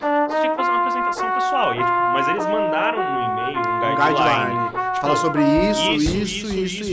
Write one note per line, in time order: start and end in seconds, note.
0.02 0.29 D4
0.29 0.58 D#4
0.58 1.17 F4
1.17 1.77 F#4
1.78 2.38 F4
2.38 2.95 D#4
2.95 3.54 F#4
3.54 4.73 F4
4.75 5.04 F#4
5.05 5.35 F4
5.35 5.95 D#4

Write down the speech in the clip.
Você tinha que fazer uma apresentação pessoal. E, tipo, mas eles mandaram no e-mail um Um guideline. guideline. Tipo, Fala sobre isso, isso, isso, isso, isso, isso.